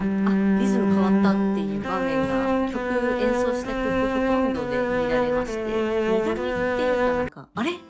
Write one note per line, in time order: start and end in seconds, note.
0.00 1.82 G3
1.84 2.73 C4
2.73 3.64 B3
3.64 4.55 C4
4.55 5.46 B3
5.46 6.36 A3
6.36 7.27 B3